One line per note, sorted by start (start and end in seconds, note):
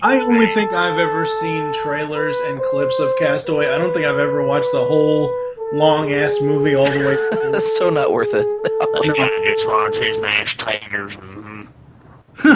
0.04 2.13 A4
2.13 2.56 B4
2.57 3.42 C5
3.44 5.57 B4
5.57 6.00 A4
6.00 6.85 G#4
6.88 8.16 A4
8.16 8.58 G#4
8.58 10.29 A4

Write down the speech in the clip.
I only think I've ever seen trailers and clips of Castaway. I don't think I've ever watched the whole long ass movie all the way through. so not worth it. just wants his mashed taters.